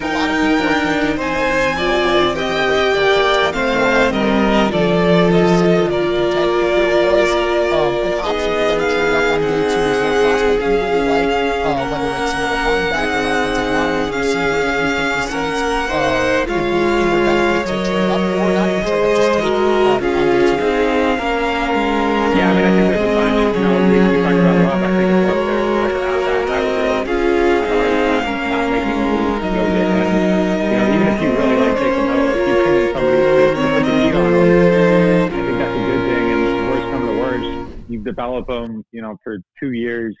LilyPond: <<
  \new Staff \with { instrumentName = "violin" } { \time 4/4 \tempo 4 = 51 g''4 gis''4 g''4 f''8 dis''8 | d''8 dis''8 d''2 dis''8 f''8 | fis''4 f''4 fis''2 | f''4 fis''4 f''4 dis''4~ |
dis''4 f''2 dis''4 | cis''2~ cis''8 dis''8 f''4~ | f''4 dis''2 cis''4 | c''8 cis''16 dis''16 c''4 ais'2 | }
  \new Staff \with { instrumentName = "violin" } { \time 4/4 ais'4 c''8 d''8 dis''8 d''8 c''8 ais'8 | a'4 ais'2 gis'4~ | gis'2 ais'4 gis'4~ | gis'4 ais'8 c''8 cis''2 |
c''8 ais'8 gis'4 ais'4. gis'8~ | gis'4 ais'2 gis'4 | ais'2~ ais'8 c''4 ais'8~ | ais'4 a'4 f'2 | }
  \new Staff \with { instrumentName = "viola" } { \time 4/4 dis'4. f'8 g'4 c'4 | f'2. dis'4~ | dis'4 cis'2 dis'4 | cis'4. dis'8 f'4 ais'4 |
gis'8 fis'8 f'8 dis'8 cis'4. c'8 | cis'4 fis'2 f'8 dis'8 | cis'4 dis'4. c'8 cis'8 f'8 | fis'8 c'8 f'8 dis'8 cis'2 | }
  \new Staff \with { instrumentName = "cello" } { \time 4/4 dis'8 d'8 c'4. ais8 a8 g8 | f4 ais2 b4 | c'4 cis'4 ais4 c'4 | cis'4 ais4 gis4 fis4 |
gis4 cis'8 c'8 ais8 gis8 fis8 gis8 | fis8 f8 fis8 gis8 ais8 c'8 cis'8 c'8 | ais8 gis8 fis4 g8 a8 ais4 | dis4 f4 ais,2 | }
>>